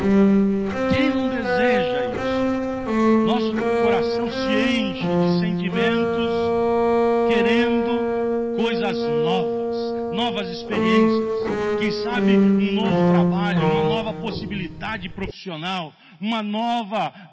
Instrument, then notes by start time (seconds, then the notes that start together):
double bass
0.00 G3
0.72 C4
1.43 B3
2.17 C4
2.86 A3
3.59 A#3
4.30 C4
5.01 F3
5.72 A#3
10.75 A3
11.48 G#3
12.16 G3
12.88 F3
13.57 D#3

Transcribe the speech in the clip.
Quem não deseja isso? Nosso coração se enche de sentimentos querendo coisas novas, novas experiências, quem sabe um novo trabalho, uma nova possibilidade profissional, uma nova,